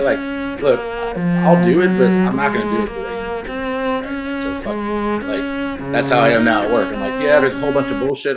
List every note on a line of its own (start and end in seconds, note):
0.00 0.58 C#4
0.61 1.15 A#3
1.15 1.73 F3
1.75 2.31 F#3
2.31 2.86 G#3
2.86 3.44 A#3
3.47 4.03 C4
4.03 4.61 C#4
4.64 5.21 G#3
5.21 5.78 C#4
5.79 6.35 C#3
6.35 6.63 D#4
6.65 6.93 C#4
6.93 7.51 C4
7.51 8.09 C#4